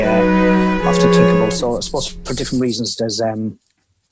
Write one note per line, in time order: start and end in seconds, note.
0.00 0.78 F#3
0.00 0.79 D#4
0.00 1.54 B4
0.00 0.79 B4
0.79 1.58 F3
0.79 1.56 G#4
0.79 1.59 C#5